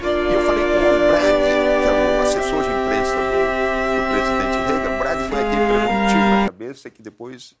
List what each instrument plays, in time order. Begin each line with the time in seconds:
0.00 cello A#3, viola D4, violin F4 D5
1.16 cello B3, violin G4
2.34 cello C4, viola C4, violin E5
5.29 cello G#3, violin G#4 F5
5.87 cello G3, violin A#4